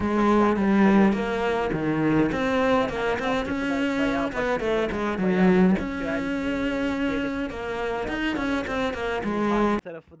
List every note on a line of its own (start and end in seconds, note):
0.00 0.56 G#3
0.56 1.12 G3
1.12 1.70 A#3
1.73 2.30 D#3
2.32 2.89 C4
2.89 3.18 A#3
3.19 3.45 C4
3.45 4.32 C#4
4.32 4.59 B3
4.59 4.88 A3
4.91 5.18 G#3
5.18 5.75 F#3
5.78 7.50 C#4
7.50 8.07 A#3
8.07 8.36 D#4
8.36 8.65 C#4
8.67 8.93 C4
8.93 9.22 A#3
9.24 9.79 G#3